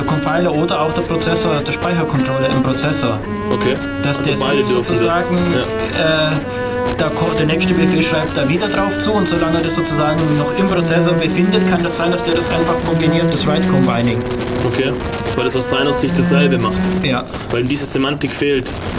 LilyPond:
\new Staff \with { instrumentName = "cello" } { \time 4/4 \tempo 4 = 112 cis'4 ais4 a4 ais4 | c'4 cis'4 gis4 cis'4 | gis4 a8 b8 cis'8 a8 d'8 cis'8 | b4 a4 fis4 b8 cis'8 |
d'4 dis'4 e'4 b4 | e4 fis4 ais4 b4 | e4 fis4 b,2 | ais4 b4 f4 fis4 | }